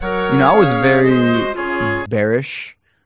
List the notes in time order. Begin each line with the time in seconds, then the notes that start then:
0.00 F#3 A#4 C#5 F#5
0.50 C#4 G#4 F5
1.02 G#3 C5 D#5
1.30 F#4
1.53 C#3 F4 G#4 C#5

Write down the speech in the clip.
you know, I was very bearish,